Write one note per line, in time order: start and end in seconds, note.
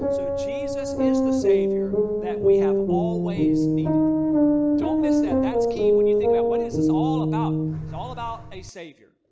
0.00 0.96 C#4
0.97 1.42 C4
1.42 1.90 G3
1.92 2.40 G#3
2.41 2.86 G3
2.86 3.34 F3
3.36 3.84 D#3
3.85 4.32 D#4
4.32 4.80 D4
4.81 5.02 D#4
5.02 5.26 D4
5.30 5.52 C4
5.52 5.76 A#3
5.77 6.22 G#3
6.22 6.70 A#3
6.73 7.69 D#3